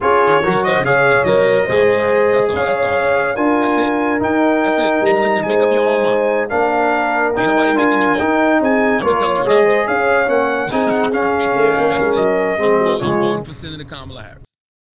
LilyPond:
<<
  \new Staff \with { instrumentName = "trumpet" } { \time 4/4 \tempo 4 = 143 cis''4. dis''8 f''4 dis''4~ | dis''2 f''2 | gis''2 g''2 | ais''4 gis''2~ gis''8 f''8~ |
f''4. g''4 gis''4 g''8~ | g''8 gis''4 cis''4 dis''4 f''8~ | f''8 fis''4 gis''8 fis''8 f''4.~ | f''4 dis''2 cis''4 | }
  \new Staff \with { instrumentName = "horn" } { \time 4/4 gis'4 ais'8 c''8 cis''2 | c''2 cis''2 | ais'1~ | ais'4 c''2~ c''8 ais'8~ |
ais'1~ | ais'8 gis'4 ais'8 cis''4 c''8 cis''8~ | cis''4. gis'2~ gis'8 | ais'2 gis'8 fis'8 f'4 | }
  \new Staff \with { instrumentName = "trombone" } { \time 4/4 f'4 fis'4 gis'4 ais'4 | gis'1 | f'2 dis'2~ | dis'2.~ dis'8 d'8~ |
d'4. dis'4 f'4 dis'8~ | dis'4. f'4 gis'4.~ | gis'8 cis'4 dis'4 cis'4.~ | cis'2 c'4 gis4 | }
  \new Staff \with { instrumentName = "tuba" } { \time 4/4 cis'4 fis4 cis4 fis4 | gis2 cis'2 | d'2 dis'2 | g4 gis2~ gis8 ais8~ |
ais4. dis'4 d'4 dis'8~ | dis'8 c'4 ais4 gis4 cis'8~ | cis'8 ais4 c'4 cis'4 a8 | ais8 gis8 fis4 gis4 cis4 | }
>>